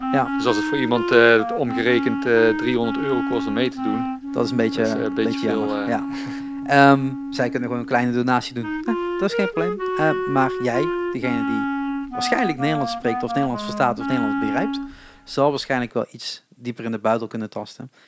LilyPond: \new Staff \with { instrumentName = "clarinet" } { \time 4/4 \tempo 4 = 129 c'8 cis'8 dis'4 f'4 ais8 c'8 | cis'4 dis'4 cis'2 | c'4 cis'2.~ | cis'1~ |
cis'2~ cis'8 dis'8 f'4 | ais'8 gis'8 fis'2 f'4 | cis'2 b4 ais4 | b8 ais8 gis4 cis'2 | }